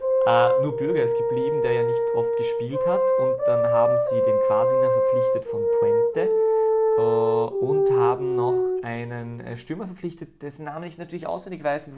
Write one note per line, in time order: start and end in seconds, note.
0.00 0.68 C5
0.68 2.71 A#4
2.71 3.38 C5
3.38 4.06 D5
4.06 5.42 C5
5.45 6.13 A#4
6.13 7.49 A4
7.50 8.16 G4
8.16 8.85 F#4